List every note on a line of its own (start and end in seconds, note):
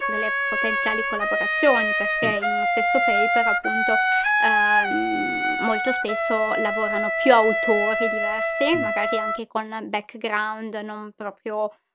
0.00 1.19 C#5
1.19 2.40 D#5
2.41 3.63 F5
3.63 4.24 F#5
4.24 4.84 G#5
4.84 6.05 F#5
6.07 9.39 E5